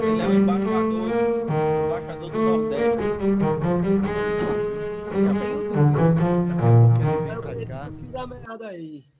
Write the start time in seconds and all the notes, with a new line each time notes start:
0.00 A3
0.23 G3
0.65 A3
1.06 A#3
1.48 D#3
2.33 A3
2.76 A#3
3.00 G#3
3.19 G3
3.41 D#3
3.62 F3
3.83 G3
4.05 G#3
5.12 G3
5.33 G#3
5.74 D3
5.96 E3
6.19 F3
6.59 A#2
7.02 D#3